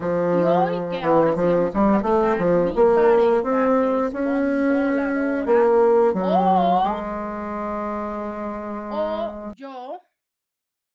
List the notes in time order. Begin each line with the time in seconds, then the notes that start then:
0.00 F3
1.01 E3
1.35 F3
1.74 G3
2.02 A3
2.37 F3
2.75 A#3
3.43 C4
4.12 C#4
5.46 A#3
6.13 F#3
6.83 G#3